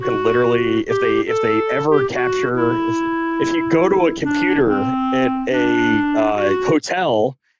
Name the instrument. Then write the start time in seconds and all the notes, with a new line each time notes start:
clarinet
0.00 F#4
0.87 G4
1.25 A4
1.88 G4
2.12 F#4
2.52 E4
4.21 D4
4.65 C4
5.49 D4
6.34 F#4